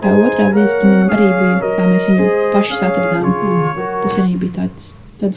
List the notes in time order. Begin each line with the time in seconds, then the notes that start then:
0.00 G#3 D#4 C5 G#5
0.52 A#3 A#4 C#5 F#5
0.81 C4
1.06 C#4 G#4 F5
1.60 F#3 A#4 D#5
2.14 G#3 G#4 C5
2.69 C#4 C#5 F5
3.19 C#3 F4 G#4 C#5
3.75 F#3 F#4 A#4